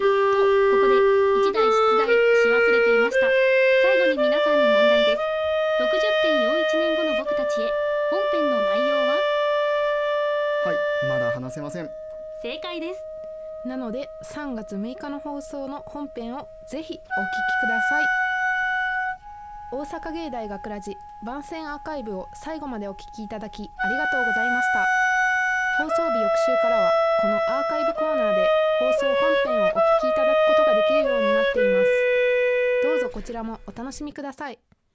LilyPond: \new Staff \with { instrumentName = "clarinet" } { \time 4/4 \tempo 4 = 58 g'4. a'8 ais'4 c''4 | d''4 dis''2 d''4~ | d''2. dis''4~ | dis''1~ |
dis''8 fis''2 gis''4.~ | gis''2. fis''4~ | fis''4 e''2 dis''4 | cis''8 dis''16 e''16 dis''4 cis''8 b'4. | }